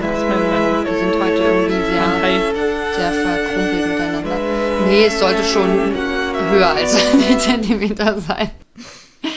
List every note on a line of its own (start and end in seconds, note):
0.00 0.85 G#3
0.00 2.54 E4
0.00 0.85 B4
0.00 0.84 E5
0.84 1.71 A3
0.84 4.23 A4
0.84 1.68 C#5
1.68 2.54 C#4
1.68 2.53 E5
2.54 4.23 D4
2.54 5.07 D4
2.54 4.24 F#5
4.23 5.07 G#3
4.23 5.07 B4
4.23 5.93 E5
5.07 5.91 A3
5.07 6.76 C#4
5.07 5.50 A4
5.51 5.91 G4
5.91 6.76 A#3
5.91 7.60 F#4
5.91 6.33 F#5
6.33 6.74 E5
6.74 7.62 B3
6.74 7.17 D5
7.18 7.61 E5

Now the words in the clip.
Ja. Das ist mein, mein, Wir sind heute irgendwie sehr, mein Hai. sehr verkrumpelt miteinander. Nee, es sollte schon höher als 20 Zentimeter sein.